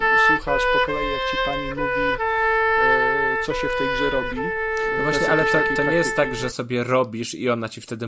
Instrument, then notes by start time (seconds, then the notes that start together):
oboe
0.00 A4
0.47 B4
0.87 C5
1.76 B4
2.18 A4
3.48 B4
4.35 A4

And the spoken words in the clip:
słuchasz po kolei, jak ci pani mówi, y, co się w tej grze robi. No właśnie, ale to, to nie jest tak, że sobie robisz i ona ci wtedy